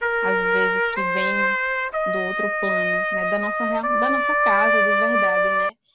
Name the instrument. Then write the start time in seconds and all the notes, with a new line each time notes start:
trumpet
0.01 A#4
0.95 C5
1.92 D#5
3.82 D5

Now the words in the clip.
às vezes, que vêm do outro plano, né? Da nossa, da nossa casa, de verdade, né?